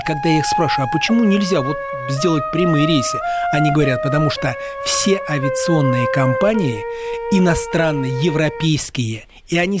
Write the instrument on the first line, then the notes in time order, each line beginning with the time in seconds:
flute
0.00 G#5
1.08 C#5
2.16 D#5
3.21 F5
3.79 D#5
4.35 C#5
5.41 C5
6.53 A#4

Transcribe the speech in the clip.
когда я их спрашиваю, а почему нельзя вот сделать прямые рейсы, они говорят, потому что все авиационные компании, иностранные, европейские, и они